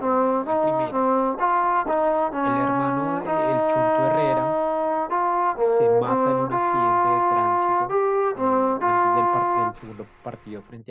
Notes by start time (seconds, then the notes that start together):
0.00 C4
0.45 D#4
0.91 C4
1.39 F4
1.87 D#4
2.31 C#4
3.25 D#4
5.10 F4
5.56 A#3
6.07 C4
6.50 F4
7.89 G4
8.36 C4
8.81 F4